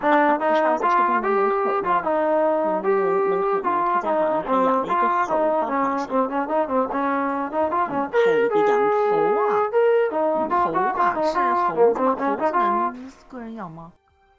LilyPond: \new Staff \with { instrumentName = "trombone" } { \time 4/4 \tempo 4 = 148 d'4 dis'4 f'4 g'4~ | g'8 f'8 dis'2 g'4~ | g'4 f'4 dis'4 c'4 | f'4 dis'4 cis'4 c'8 cis'8 |
dis'8 c'8 cis'4. dis'8 f'8 cis'8 | ais'4 gis'2. | ais'4 dis'4 f'8 fis'8 f'8 dis'8 | f'4 ais8 c'8 cis'8 dis'8 f'4 | }